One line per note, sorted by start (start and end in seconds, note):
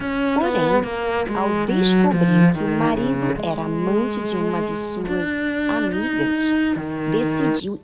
0.00 0.42 C#4
0.42 0.83 B3
0.83 1.26 A#3
1.28 1.68 G#3
1.68 2.10 F#3
2.12 2.54 F3
2.54 2.95 D#3
2.95 3.36 C#3
3.36 5.05 G#3
5.08 5.92 D4
5.92 6.76 D#4
6.76 7.60 D#3